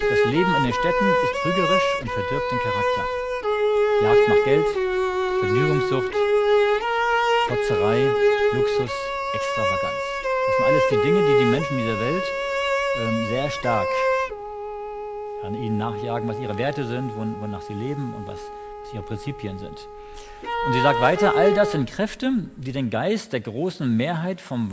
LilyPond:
\new Staff \with { instrumentName = "violin" } { \time 4/4 \tempo 4 = 88 gis'8 ais'8 b'4 cis''4 b'4~ | b'4 gis'2 fis'4~ | fis'4 gis'4 ais'4 gis'4~ | gis'4 cis''2 c''4 |
gis'4 cis''2. | c''4 gis'2.~ | gis'1~ | gis'2 ais'4 gis'4 | }